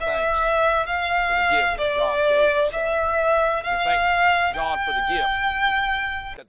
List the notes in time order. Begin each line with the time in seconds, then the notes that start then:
0.00 E5
0.86 F5
1.77 D5
2.72 E5
3.63 F5
4.53 G5